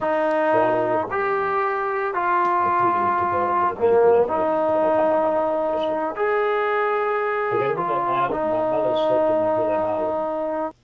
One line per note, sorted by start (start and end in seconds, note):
0.00 1.07 D#4
1.10 2.14 G4
2.14 3.74 F4
3.78 4.27 A#3
4.27 6.15 D#4
6.16 7.76 G#4
7.76 8.30 F4
8.31 10.71 D#4